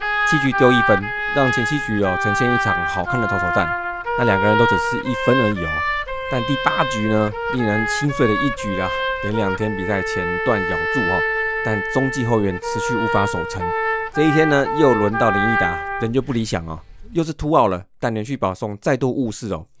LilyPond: \new Staff \with { instrumentName = "oboe" } { \time 4/4 \tempo 4 = 119 gis'4 g'4 gis'2 | g'2 f'2 | ais'2 c''4 d''4 | c''2~ c''8 ais'8 gis'4 |
cis''4 c''4. ais'8 a'4~ | a'1~ | a'4 ais'2 a'4 | g'4 a'4 g'2 | }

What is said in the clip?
七局丢一分，让前七局哦呈现一场好看的投手战。那两个人都只是一分而已哦。但第八局呢，令人心碎的一局啦，连两天比赛前段咬住哦，但中继后援持续无法守城。这一天呢，又轮到林毅达，人就不理想哦。又是突奥了，但连续保送再度误事哦，